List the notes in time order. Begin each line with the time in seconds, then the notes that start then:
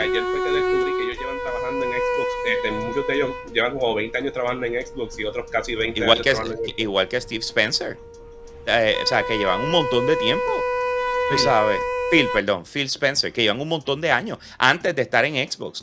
0.00 F#4
1.16 B4
3.47 A#4
8.93 B4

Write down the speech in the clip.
ayer fue que descubrí que ellos llevan trabajando en Xbox, este, muchos de ellos llevan como 20 años trabajando en Xbox y otros casi 20 igual años. Que, trabajando en igual que Steve Spencer. Eh, o sea, que llevan un montón de tiempo, tú sabes. Phil, perdón, Phil Spencer, que llevan un montón de años antes de estar en Xbox,